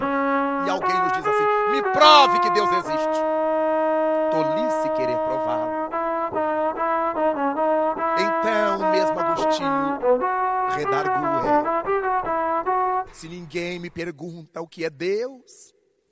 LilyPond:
\new Staff \with { instrumentName = "trombone" } { \time 4/4 \tempo 4 = 147 cis'2 fis'4 gis'4~ | gis'8 fis'8 f'2 dis'4~ | dis'1~ | dis'2~ dis'8 e'4 dis'8~ |
dis'8 e'4 dis'8 cis'8 dis'4 e'8~ | e'4. dis'4 e'8 dis'8 cis'8~ | cis'8 b8 fis'4. g'8 fis'8 e'8 | d'8 e'8 g'8 fis'8 e'4 fis'4 | }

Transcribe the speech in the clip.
E alguém nos diz assim: me prove que Deus existe. Tolice querer prová-lo. Então o mesmo Agostinho redargue. Se ninguém me pergunta o que é Deus,